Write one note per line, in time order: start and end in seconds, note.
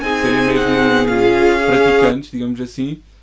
0.00 1.07 C4
0.00 1.07 D#4
0.00 2.12 G#4
0.00 0.53 G#5
0.55 1.07 F#5
1.07 2.12 C#4
1.07 1.59 F4
1.07 2.12 F5
1.59 2.12 G#4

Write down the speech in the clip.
serem mesmo praticantes, digamos assim.